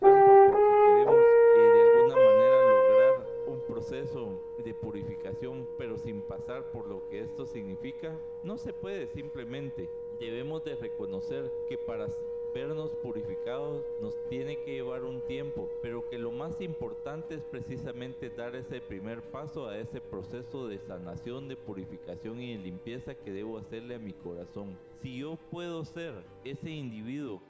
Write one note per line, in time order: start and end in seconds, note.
0.01 0.53 G4
0.53 1.06 G#4
1.08 2.13 A#4
2.13 3.20 C5
3.23 26.79 A#4